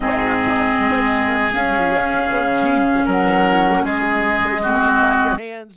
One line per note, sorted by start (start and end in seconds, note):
0.00 0.75 G#2
0.00 1.52 C4
0.00 3.05 G#4
0.00 1.52 D#5
0.79 1.54 G#3
1.53 4.61 C#4
1.53 2.30 C#4
1.53 3.07 F5
2.30 3.06 C#3
3.05 3.83 F#3
3.05 3.82 A#4
3.05 3.85 F#5
3.84 5.37 G#3
3.84 4.61 G#4
3.84 5.38 D#5
4.62 5.38 C4
4.62 5.38 F#4